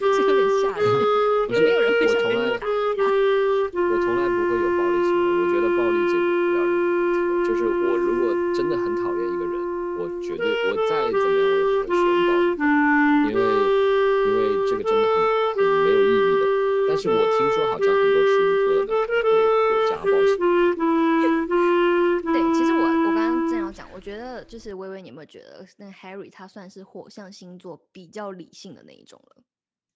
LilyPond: \new Staff \with { instrumentName = "clarinet" } { \time 4/4 \tempo 4 = 81 g'4 gis'4 ais'4. gis'8 | g'4 f'2.~ | f'1~ | f'2 ais'8 a'8 g'4 |
f'4 d'4 g'2 | a'4 g'2 a'4 | g'4. a'16 ais'16 a'4 g'8 f'8 | e'4 f'4 e'2 | }